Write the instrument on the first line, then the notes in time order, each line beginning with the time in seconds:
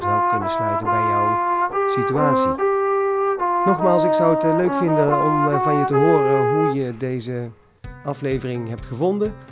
trombone
0.00 F4
0.41 E4
0.85 F4
1.72 G4
2.16 C4
2.58 G4
3.38 F4
3.78 D#4
4.66 C#4
4.86 D#4
5.09 F4
5.51 F#4
5.92 G#4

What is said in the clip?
zou kunnen sluiten bij jouw situatie. Nogmaals, ik zou het leuk vinden om van je te horen hoe je deze aflevering hebt gevonden.